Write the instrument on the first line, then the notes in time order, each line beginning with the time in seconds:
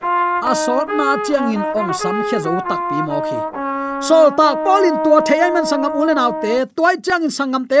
trombone
0.02 F4
0.44 D#4
0.87 G#4
1.33 C#4
1.54 D#4
1.77 F4
1.88 F#4
2.00 G#4
2.44 F#4
2.65 F4
3.09 D#4
3.54 C#4
4.42 D#4